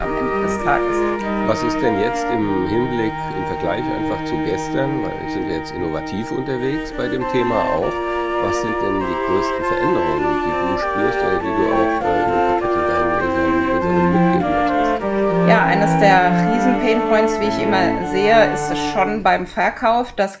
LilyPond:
<<
  \new Staff \with { instrumentName = "flute" } { \time 4/4 \tempo 4 = 100 dis''4 d''4 dis''4 f''4 | g''1~ | g''1 | a''4 ais''2. |
a''2 g''4 a''8 g''8 | f''4 g''2 a''8 g''8 | f''4 d''4 g''4 f''4 | e''2 fis''2 | }
  \new Staff \with { instrumentName = "flute" } { \time 4/4 ais'1~ | ais'1~ | ais'1 | c''4 d''2 c''4~ |
c''4 d''2 cis''4 | a'4 d''4 c''2 | d''8 c''8 ais'2 a'4~ | a'1 | }
  \new Staff \with { instrumentName = "viola" } { \time 4/4 g'4 f'4 dis'4. d'8 | dis'1~ | dis'1~ | dis'4 f'2 g'4 |
f'2 g'4 e'4 | f'2 e'4 f'8 e'8 | d'4 g'4 cis'4 d'4~ | d'4 cis'4 d'2 | }
  \new Staff \with { instrumentName = "cello" } { \time 4/4 dis8 g8 ais8 gis8 g8 dis8 ais4 | dis1~ | dis2. dis'8 d'8 | c'4 ais2 e'4 |
f'8 e'8 d'8 c'8 ais4 a4 | d'8 c'8 ais4 c'4 f4 | ais8 a8 g8 f8 e4 f8 g8 | a4 a,4 d2 | }
>>